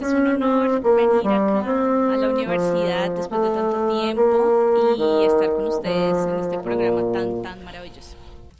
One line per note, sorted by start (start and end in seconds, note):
0.00 0.39 C#4
0.39 0.80 C4
0.83 1.23 A#3
1.23 1.64 G3
1.64 2.45 C4
2.45 3.28 F3
3.30 4.13 A3
4.15 4.97 A#3
4.97 5.80 D#3
5.83 6.62 F3
6.62 7.46 A#2